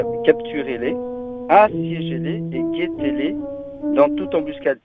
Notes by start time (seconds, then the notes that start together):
0.00 A#3
0.82 B3
1.70 E3
2.53 E4
2.98 D4
3.38 C#4
3.80 D4
4.21 C#4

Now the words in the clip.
capturez-les, assiégez-les et guettez-les dans toute embuscade.